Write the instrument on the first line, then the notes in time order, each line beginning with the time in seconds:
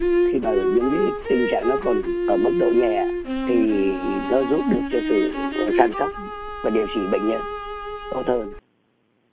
viola
0.00 F4
0.43 F#4
0.80 G#4
1.24 A#4
1.62 G#4
1.82 F#4
2.04 F4
3.24 C4
3.69 C#4
4.90 D#4
5.33 C#4
5.51 D#4
5.68 F4
5.93 G4
6.13 G#4